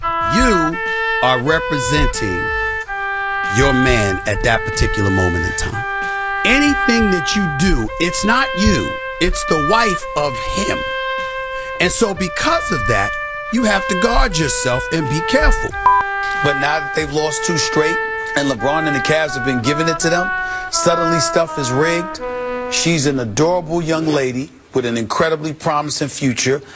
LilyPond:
\new Staff \with { instrumentName = "oboe" } { \time 4/4 \tempo 4 = 84 e'4 a'4 b'4 a'4 | g'2 a'2 | g'2. c''4~ | c''4 d''4 c''2~ |
c''4 d''2 c''4 | b'4 a'4 g'2 | a'2 g'4 fis'8 e'8 | fis'4 e'4 dis'4 b4 | }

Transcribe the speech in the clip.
you are representing your man at that particular moment in time. Anything that you do, it's not you, it's the wife of him. And so, because of that, you have to guard yourself and be careful. But now that they've lost two straight and LeBron and the Cavs have been giving it to them, suddenly stuff is rigged. She's an adorable young lady with an incredibly promising future.